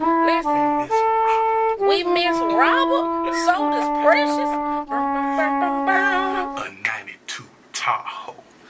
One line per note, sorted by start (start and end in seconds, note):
0.00 0.42 E4
0.42 0.86 D4
0.89 1.76 A4
1.76 1.98 G4
1.99 2.20 F4
2.20 3.53 E4
3.53 4.84 D4
4.84 6.61 C#4